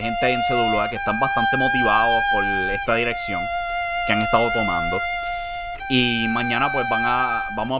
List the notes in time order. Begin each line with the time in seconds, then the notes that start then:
0.00 F5
0.94 G5
2.87 F5
5.78 G5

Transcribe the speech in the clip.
gente ahí en CWA que están bastante motivados por esta dirección que han estado tomando. Y mañana pues van a, vamos